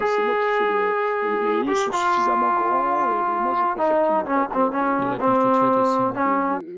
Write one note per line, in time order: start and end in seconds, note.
0.00 1.66 G#4
1.67 1.90 G4
1.92 3.77 F4
3.77 4.25 D#4
4.25 4.49 C#4
4.53 4.71 C4
4.71 5.18 C#4
5.20 6.14 C4
6.14 6.61 C#4